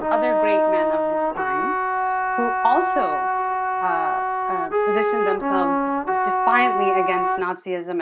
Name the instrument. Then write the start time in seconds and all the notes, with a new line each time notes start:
trombone
0.00 D#4
1.37 F#4
4.71 G#4
5.39 C#4
6.06 F#4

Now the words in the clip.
other great men of his time, who also uh, uh, positioned themselves defiantly against Nazism